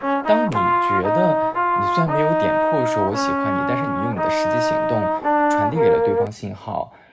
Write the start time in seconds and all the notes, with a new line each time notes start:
0.01 C#4
0.24 D#4
0.54 F4
1.03 D#4
1.54 F4
2.08 D#4
3.12 C#4
4.17 D#4
5.23 D4
5.74 A#3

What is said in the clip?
当你觉得你虽然没有点破说我喜欢你，但是你用你的实际行动传递给了对方信号。